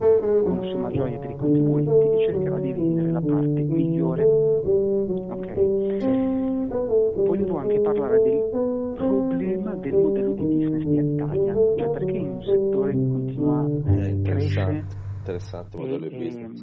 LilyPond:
\new Staff \with { instrumentName = "tuba" } { \time 4/4 \tempo 4 = 130 a8 gis8 fis4 cis4 d4 | a4 fis4 e4 d4 | e4 a4 g4 fis4 | g4 c'4. b8 a8 g8 |
fis8 gis4 a4 b4 c'8~ | c'8 fis4 g4 dis4 d8~ | d8 g8 a8 ais8 fis4 g4 | c4 d4 g,2 | }